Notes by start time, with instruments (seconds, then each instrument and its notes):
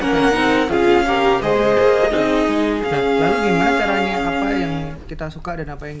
0.00 cello A#3, viola C#4, violin A#4 F#5
0.31 cello C4, viola D#4
0.69 cello C#4, viola F4, violin G#4 F5
1.07 viola G4, violin A#4
1.41 cello G#3, viola G#4, violin C5 D#5
1.79 cello A#3
2.10 cello C4, viola D#4, violin G#4
2.47 cello G#3
2.82 cello C#4, viola C#4, violin F5